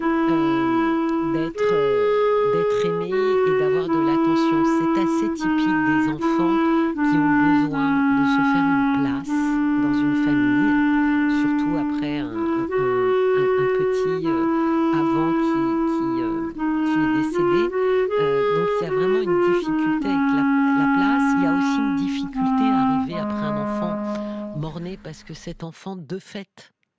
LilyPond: \new Staff \with { instrumentName = "clarinet" } { \time 4/4 \tempo 4 = 78 e'2 gis'2 | fis'4 e'2 dis'4 | e'4 d'4 cis'2 | d'1 |
e'8 fis'2 e'4.~ | e'4. dis'4 f'8 fis'8 gis'8~ | gis'8 fis'8 f'8 dis'8 cis'2~ | cis'4 c'4 gis2 | }